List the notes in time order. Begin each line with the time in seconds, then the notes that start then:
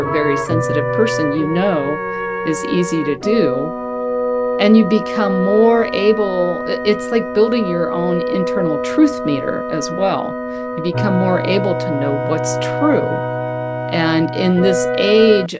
0.00 C#3 E4 A#4 C#5
0.46 B2 F#4 B4 D5
1.36 F#3 A#4 C#5
3.21 B3 B4 D#5
10.92 B2 D#4 F#5
14.55 B3 B4 D#5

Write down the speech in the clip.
a very sensitive person, you know is easy to do. And you become more able it's like building your own internal truth meter as well. You become more able to know what's true. And in this age